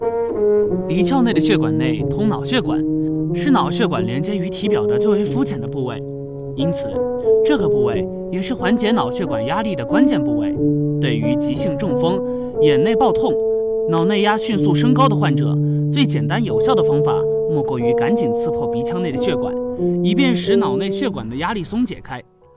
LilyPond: \new Staff \with { instrumentName = "tuba" } { \time 4/4 \tempo 4 = 91 ais8 gis8 fis8 f8 dis4 cis4 | dis4 f4 fis4 gis4 | cis2 cis'8 b8 a8 gis8 | fis4 b4 cis'4 d'4 |
d4 d'8 cis'8 b4 a4~ | a2 d2~ | d4 a2 ais4~ | ais4 b4 f4 g4 | }